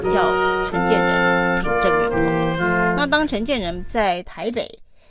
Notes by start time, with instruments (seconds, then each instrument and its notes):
0.00 tuba F#3, horn F#4, oboe A#4 D#5
0.71 tuba F3, horn C4, oboe A4 F5
1.63 horn A#3, tuba A#3, oboe F4 D5
2.09 tuba E3, oboe G4 C5
2.57 tuba F3, horn A3, oboe F4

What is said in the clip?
要陈建仁挺郑运鹏哦。那当陈建仁在台北